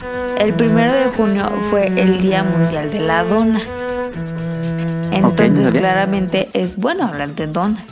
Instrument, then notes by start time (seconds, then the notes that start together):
cello
0.01 B3
0.47 E3
0.89 B3
1.15 A3
1.37 G#3
1.80 F#3
2.30 E3
2.73 A3
3.65 B3
4.15 E3